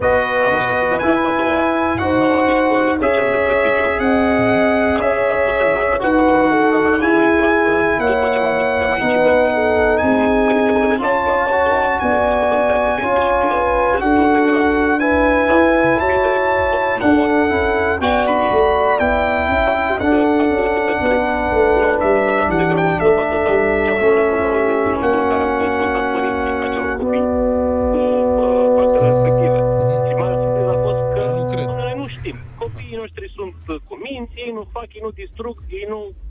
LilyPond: <<
  \new Staff \with { instrumentName = "trumpet" } { \time 4/4 \tempo 4 = 60 dis''4 gis''4 fis''4 e''4 | fis''4 e''4 fis''4 gis''4 | fis''2 gis''4 a''4 | gis''2 fis''4 gis''4 |
a''4 fis''4 g''16 b''8. g''4 | fis''2 e''8 fis''16 g''16 e''4~ | e''4 fis''2 d''4~ | d''1 | }
  \new Staff \with { instrumentName = "horn" } { \time 4/4 b'2 c''4 cis''4 | dis''4 cis''4 b'8 a'8 gis'4 | cis''4 b'8 a'8 gis'4 cis''4 | d''4 cis''8 b'8 a'4 b'4 |
cis''4 a'4 d''4. e''8 | a'4 b'4. g'8 a'4~ | a'8 g'8 fis'2.~ | fis'1 | }
  \new Staff \with { instrumentName = "trombone" } { \time 4/4 fis'4 e'4 fis'4 gis'4~ | gis'2 fis'4 e'4~ | e'4 dis'2 f'8 fis'8~ | fis'4 f'4 fis'4 e'4~ |
e'4 d'8 e'8 fis'4 e'4 | d'1 | cis'2. b4~ | b1 | }
  \new Staff \with { instrumentName = "tuba" } { \time 4/4 b4 e'4 dis'4 cis'4 | c'4 cis'4 dis'4 e'4 | ais4 b4 c'4 cis'4 | b4 cis'4 d'4. e'8 |
fis'4 d'8 cis'8 b8 a8 b8 cis'8 | d'8 cis'8 b8 a8 g8 e8 a8 g8 | a4 ais2 b4~ | b4 b,2. | }
>>